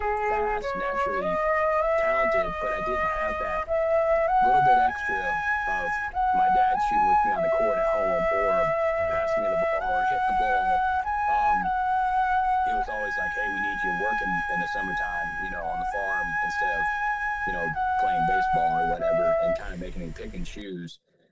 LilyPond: \new Staff \with { instrumentName = "flute" } { \time 4/4 \tempo 4 = 98 gis'4 cis''4 dis''4 e''4 | dis''2 e''4 fis''4 | gis''2 fis''4 gis''4 | e''1 |
fis''2 gis''4 fis''4~ | fis''4 gis''2.~ | gis''4. fis''8 gis''2~ | gis''4 fis''2 e''4 | }